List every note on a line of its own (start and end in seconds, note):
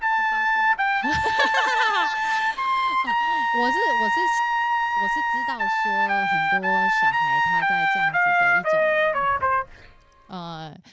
0.00 0.76 A5
0.77 1.02 G5
1.02 2.55 A5
2.56 3.06 C6
3.06 5.58 A#5
5.58 6.08 A5
6.08 6.59 G5
6.62 7.12 A5
7.12 7.61 A#5
7.61 8.12 G5
8.13 8.63 F5
8.64 9.13 D#5
9.13 9.39 C#5
9.41 9.66 C5